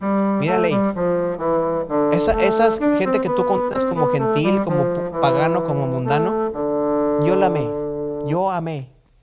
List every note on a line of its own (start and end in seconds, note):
0.01 0.46 G3
0.46 0.69 A3
0.69 0.92 G3
0.95 1.37 F3
1.37 1.84 E3
1.88 2.30 D3
2.30 2.77 A3
2.79 3.03 D4
3.04 3.25 C4
3.25 3.71 B3
3.73 3.95 C4
3.95 4.17 B3
4.17 4.41 A3
4.42 4.66 G3
4.67 5.11 F3
5.11 6.04 E3
6.04 6.50 A3
6.53 8.37 D3